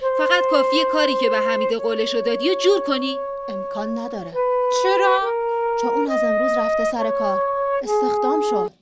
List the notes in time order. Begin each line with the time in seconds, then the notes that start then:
0.00 C5
1.74 C#5
4.33 B4
5.21 A#4
6.07 D#5
6.95 C#5
7.82 G#4